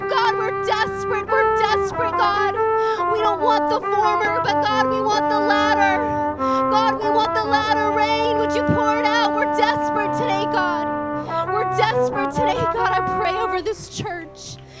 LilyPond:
\new Staff \with { instrumentName = "trombone" } { \time 4/4 \tempo 4 = 141 g'2. a'4 | g'8 e'8 f'8 g'8 a'4 f'8 e'8 | d'4 g'8 f'8 e'8 d'8 c'4 | d'2. c'4~ |
c'8 d'8 e'8 cis'8 d'2~ | d'1~ | d'2~ d'8 e'8 fis'4 | b8 cis'8 d'8 e'8 fis'2 | }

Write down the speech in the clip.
God, we're desperate. We're desperate, God. We don't want the former, but God, we want the latter. God, we want the latter rain. Would you pour it out? We're desperate today, God. We're desperate today, God. I pray over this church.